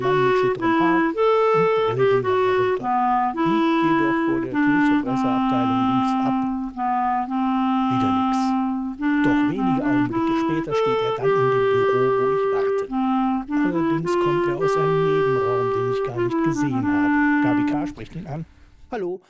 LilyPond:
\new Staff \with { instrumentName = "clarinet" } { \time 4/4 \tempo 4 = 107 fis'4 e'4 a'4. g'8 | fis'4 b4 e'2 | d'4 c'2. | b4 c'2. |
d'4 c'8 d'8 e'4 a'4 | g'2. c'4 | d'8 e'8 f'4 g'2~ | g'8. f'16 e'8 d'16 c'16 d'2 | }